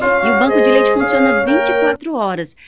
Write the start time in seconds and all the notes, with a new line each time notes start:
0.00 C#4 F4 C#5 F5
0.23 F#4
0.45 G#3 G#4 C5 D#5
0.98 C#4 C#5 F5
1.46 A#3 A#4 G5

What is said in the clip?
E o banco de leite funciona 24 horas.